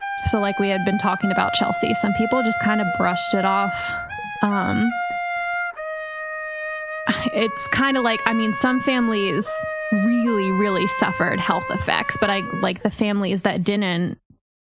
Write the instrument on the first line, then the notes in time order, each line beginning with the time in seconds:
trumpet
0.00 G5
1.21 F5
4.09 G#5
4.51 F#5
4.90 F5
5.76 D#5
7.38 C#5
9.45 D#5
10.26 C5
11.88 C#5